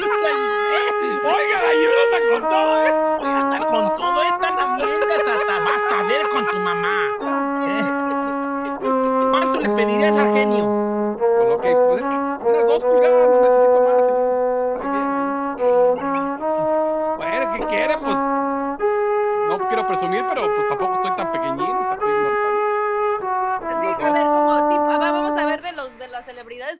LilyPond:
\new Staff \with { instrumentName = "trombone" } { \time 4/4 \tempo 4 = 75 gis'2 ais'4 dis'4 | cis'8 dis'8 f'8 fis'8 gis'2~ | gis'4 cis'2 c'4 | gis2 ais8 b8 cis'8 ais8 |
b2~ b8 cis'4 b8 | cis'8 dis'4 e'8 dis'8 cis'4 gis'8~ | gis'8 fis'4 gis'8 fis'8 e'8 fis'8 gis'8~ | gis'4 fis'8 e'8 d'2 | }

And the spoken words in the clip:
Oiga, la Giselle anda con todo, ¿eh? Hoy anda con todo esta naviendas hasta vas a ver con tu mamá. ¿eh? ¿Cuánto le pedirías al genio? Pues ok, pues es que Unas dos pulgadas, no necesito más, señor. Está bien ahí. bueno, ¿qué quiere? Pues no quiero presumir, pero pues tampoco estoy tan pequeñín, o sea, estoy normal. Sí, Unas a dos. ver, como tipo, ah, va, vamos a ver de los de las celebridades